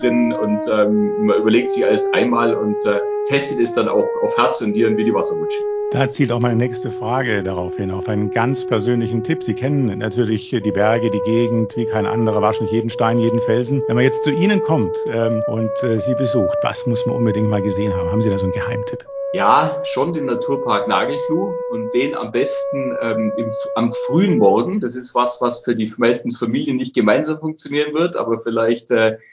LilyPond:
\new Staff \with { instrumentName = "horn" } { \time 4/4 \tempo 4 = 78 dis'4 gis'4 g'4 gis'4~ | gis'8. f'16 ais'4 gis'2 | fis'1~ | fis'4.~ fis'16 b'4. a'8.~ |
a'8. b'4 a'2 d''16~ | d''16 cis''8 d''4 b'2~ b'16~ | b'8. cis''4~ cis''16 b'2~ | b'4 cis''2 b'8 a'8 | }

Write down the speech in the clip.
drin und ähm, man überlegt sich alles dreimal und äh, testet es dann auch auf Herz und Nieren wie die Wasserrutsche. Da zielt auch meine nächste Frage darauf hin, auf einen ganz persönlichen Tipp. Sie kennen natürlich die Berge, die Gegend, wie kein anderer, wahrscheinlich jeden Stein, jeden Felsen. Wenn man jetzt zu Ihnen kommt ähm, und äh, Sie besucht, was muss man unbedingt mal gesehen haben? Haben Sie da so einen Geheimtipp? Ja, schon den Naturpark Nagelfluh und den am besten ähm, im, am frühen Morgen. Das ist was, was für die meisten Familien nicht gemeinsam funktionieren wird, aber vielleicht äh,